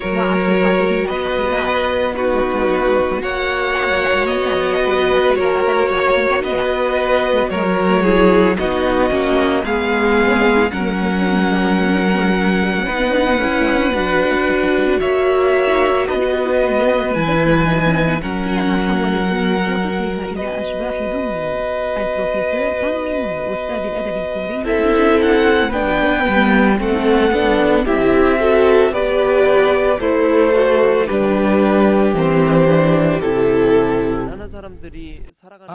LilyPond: <<
  \new Staff \with { instrumentName = "violin" } { \time 4/4 \tempo 4 = 56 cis''4 dis''4 b'4 fis''4 | dis''4 cis''4 dis''4 cis''4 | dis''4 f''4 fis''2~ | fis''2 e''4 dis''4 |
gis''4 fis''2 dis''4~ | dis''2. e''8 fis''8 | g''4 fis''4 e''4 d''4 | c''4 b'4 c''4 a'4 | }
  \new Staff \with { instrumentName = "violin" } { \time 4/4 ais'4 b'4 fis'4 cis''4~ | cis''8 b'8 ais'8 cis''8 b'4 ais'8 gis'8 | fis'4 gis'4 ais'2 | b'2 cis''4 b'4~ |
b'4 ais'2 b'4~ | b'2. a'4 | b'4 a'4 g'8 a'8 b'4 | e'8 fis'8 g'2. | }
  \new Staff \with { instrumentName = "viola" } { \time 4/4 fis'2 dis'4 fis'4~ | fis'2.~ fis'8 e'8 | dis'8 cis'8 b4 cis'2 | dis'8 e'8 fis'2. |
e'8 dis'8 cis'4 fis'2~ | fis'2. e'4 | d'8 b8 c'8 d'8 e'8 fis'8 g'4 | a'4 d'4 c'8 d'8 e'4 | }
  \new Staff \with { instrumentName = "cello" } { \time 4/4 fis4 b2 ais4 | b4 ais4 b4 fis4 | b8 ais8 gis4 fis2 | b8 cis'8 d'4 ais4 b4 |
e4 fis2 b4~ | b2. c'4 | b8 g8 a8 b8 c'4 b4 | a4 g4 e4 c4 | }
>>